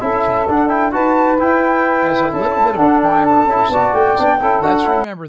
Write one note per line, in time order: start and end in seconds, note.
0.00 0.47 C#4
0.00 0.46 E4
0.00 0.93 A4
0.00 0.47 E5
0.48 0.94 D4
0.48 0.68 D4
0.48 0.68 F#5
0.68 0.91 E4
0.68 0.91 G5
0.91 1.39 D#4
0.91 1.37 F#4
0.91 2.31 B4
0.91 1.39 A5
1.38 2.77 E4
1.38 2.31 E4
1.38 2.31 G5
2.31 2.76 C#4
2.31 3.70 A4
2.31 2.76 A5
2.76 3.45 D4
2.76 3.47 D4
2.76 2.99 F#5
3.03 3.24 G5
3.24 3.94 A5
3.45 3.68 C#4
3.45 3.72 E4
3.69 3.92 B3
3.69 4.17 F#4
3.69 4.37 D5
3.93 4.16 A3
3.93 4.61 G5
4.17 4.41 B3
4.17 4.40 D4
4.37 4.61 C#4
4.37 4.62 E4
4.37 5.04 A4
4.61 4.84 D4
4.61 4.85 F#4
4.61 5.04 F#5
4.84 5.04 C#4
4.84 5.04 E4